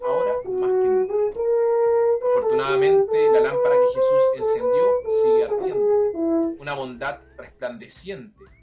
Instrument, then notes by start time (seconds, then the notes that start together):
horn
0.00 B4
0.44 F#4
1.08 G#4
1.35 A#4
2.21 B4
2.42 A4
2.65 G4
3.07 A4
3.50 B4
3.94 C5
4.39 A4
4.59 B4
5.04 A4
5.48 G#4
5.60 F#4
5.71 G#4
6.14 E4